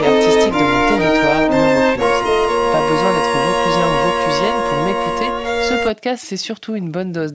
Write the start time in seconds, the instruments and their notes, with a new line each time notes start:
0.00 tuba C4, trombone D#4, violin A4 D#5
0.49 tuba D4, trombone F4, violin A#4 F5
0.97 trombone D#4, violin G5
1.03 tuba D#4
1.47 tuba C4, violin C5 A5
1.97 tuba A#3, trombone F4, violin C#5 A#5
2.24 tuba A3, violin D#5
2.47 tuba A#3, violin C#5
5.43 trombone A#4, violin F5